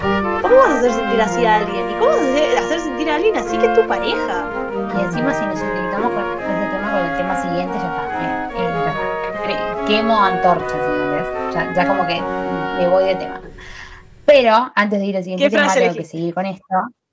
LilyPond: <<
  \new Staff \with { instrumentName = "flute" } { \time 4/4 \tempo 4 = 143 d''4 dis''4 f''4. dis''8 | d''2.~ d''8. dis''16~ | dis''16 f''4 d''8 c''8 ais'4.~ ais'16~ | ais'16 dis''4 c''4 cis''4 dis''8.~ |
dis''16 f''2 fis''4.~ fis''16~ | fis''16 f''4 dis''2 e''8.~ | e''16 fis''4 dis''2~ dis''8. | f''4 fis''2. | }
  \new Staff \with { instrumentName = "oboe" } { \time 4/4 ais'8 a'8 g'4 c''4 ais'8 a'8 | ais'1~ | ais'16 c''4 ais'4 f'4 dis'8 f'16~ | f'16 g'4 gis'4 ais'4 gis'8.~ |
gis'2~ gis'16 ais'4 gis'8.~ | gis'16 cis''2 c''4 cis''8.~ | cis''4~ cis''16 b'4.~ b'16 a'8 gis'8~ | gis'4 ais'2. | }
  \new Staff \with { instrumentName = "saxophone" } { \time 4/4 g'8 f'8 dis'8 d'8 c'4 f'4~ | f'1~ | f'4.~ f'16 dis'8 d'8 c'8 ais8.~ | ais16 dis'2 f'4 dis'8.~ |
dis'16 cis'2. dis'8.~ | dis'16 ais'8 gis'8 ais'4 gis'4.~ gis'16~ | gis'16 fis'2.~ fis'8. | cis'1 | }
  \new Staff \with { instrumentName = "double bass" } { \time 4/4 g4 c'8 ais8 a8 g8 f4 | ais1~ | ais16 a4 ais4. gis8 g8 f16~ | f16 dis4 gis4 ais4 c'8.~ |
c'16 cis'4 c'4 ais4 c'8.~ | c'16 ais8 gis8 fis4 gis4 cis'8.~ | cis'16 ais4 b4.~ b16 c'4 | cis'4 fis2. | }
>>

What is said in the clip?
¿Cómo vas a hacer sentir así a alguien? ¿Y cómo vas a hacer, sentir a alguien así que es tu pareja? Y encima, si nos identificamos con ese tema, con el tema siguiente, ya está, eh, ya está. Quemo antorchas, ¿entendés? Ya, ya como que me voy de tema. Pero antes de ir al siguiente ¿Qué tema, tengo que seguir con esto.